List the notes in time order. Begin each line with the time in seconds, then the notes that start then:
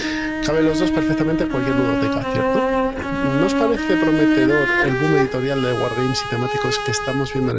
0.00 D#4
1.50 C#4
2.22 C4
3.02 C#4
3.75 D#4
4.49 F4
4.88 G4
5.25 G#4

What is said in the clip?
caben los dos perfectamente en cualquier ludoteca, ¿cierto? ¿No os parece prometedor el boom editorial de wargames y temáticos que estamos viendo en